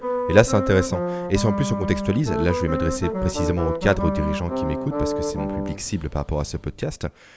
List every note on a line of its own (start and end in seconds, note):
0.00 0.44 B3
0.46 0.89 C4
0.89 1.32 F3
1.32 2.21 G3
2.25 2.46 A3
2.46 2.65 B3
2.65 2.99 C4
3.01 3.12 A3
3.12 3.33 F#3
3.33 3.55 D3
3.55 3.78 E3
3.81 3.97 F#3
3.97 4.41 G3
4.46 4.89 C3
4.89 5.33 D3
5.33 5.78 G2